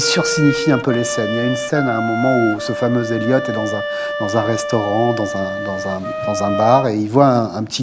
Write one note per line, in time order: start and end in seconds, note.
0.00 0.85 A#4
0.86 1.72 D5
1.72 2.57 F5
2.57 6.00 D5
6.00 6.85 D#5